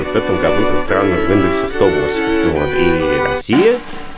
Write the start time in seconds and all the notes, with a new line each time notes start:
0.00 B3 D4 F#4 D5
0.85 C#4 E4 A4 E5
1.28 G4
1.69 D4 F#4 A4 F#5
2.11 C#4 E4
2.54 B3 F#4 B4 G5
2.99 G4 F#5